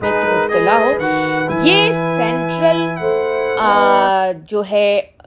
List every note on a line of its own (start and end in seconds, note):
0.00 0.97 G#3
0.00 0.50 D#4
0.00 0.25 G#4
0.00 0.48 B4
0.25 0.50 A#4
0.48 1.00 G#4
0.48 3.00 B4
0.48 0.98 D#5
0.97 1.47 D#3
0.97 1.47 F#4
0.97 1.49 F#5
1.47 2.99 E3
1.47 3.59 E4
1.47 2.96 G#5
2.96 3.62 A3
2.96 3.63 C5
2.96 4.09 F#5
3.62 4.10 B3
3.62 4.10 D#4
3.62 4.10 B4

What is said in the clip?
میں تم مبتلا ہو۔ یہ سینٹرل جو ہے،